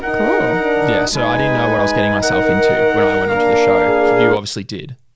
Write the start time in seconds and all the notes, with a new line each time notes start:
0.00 D#4 A#4 F#5
0.57 D4
1.09 G#3 D#4 B4 G#5
2.19 D#3 A#4 F#5
3.28 A#3 D4 F5
3.84 G#4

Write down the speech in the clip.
Cool. Yeah, so I didn't know what I was getting myself into when I went onto the show. You obviously did.